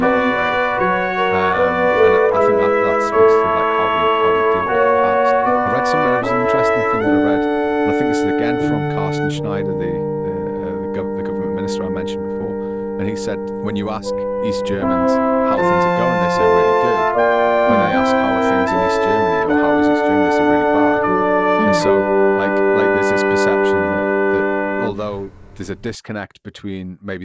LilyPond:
<<
  \new Staff \with { instrumentName = "trumpet" } { \time 4/4 \tempo 4 = 77 d''4 cis''4 d''4 e''4 | cis''2. d''4 | e''4 fis''2. | g''1~ |
g''1 | a''2 g''2 | a''4 fis''2 d''4 | b'1 | }
  \new Staff \with { instrumentName = "horn" } { \time 4/4 b'4. ais'8 b'2 | a'2 cis''4 b'4 | a'1 | ais'1~ |
ais'2 b'4 c''4~ | c''4.~ c''16 e''16 d''4 c''8 ais'8 | a'1 | g'1 | }
  \new Staff \with { instrumentName = "trombone" } { \time 4/4 fis'2. e'4~ | e'2 fis'2 | e'4 d'2.~ | d'1~ |
d'2. e'4 | f'2. e'4~ | e'4 d'2.~ | d'1 | }
  \new Staff \with { instrumentName = "tuba" } { \time 4/4 b4 fis4 b8 a8 gis4 | a2 ais4 b4 | cis'4 d'2 d4 | g1~ |
g2. c'4 | f4 a4 ais4 c'4 | cis'4 d'2 fis4 | g1 | }
>>